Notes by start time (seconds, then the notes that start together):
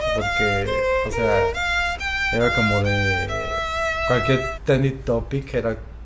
0.00 D#5
0.21 F5
0.66 C5
1.11 A#4
1.54 F5
1.99 G5
2.40 F5
2.84 G5
3.28 E5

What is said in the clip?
Porque, o sea, era como de. Cualquier trending topic era